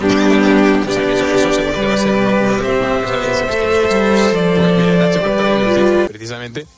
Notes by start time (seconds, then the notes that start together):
0.00 G3 B3 D4 G4
0.85 B3 D4 G4 D5
1.73 G3 G4 B4
2.59 C4 C5 E5
3.04 B3
3.49 A3 A4
3.89 G3
4.31 F3 D5
5.19 G3 G4 B4
5.66 F4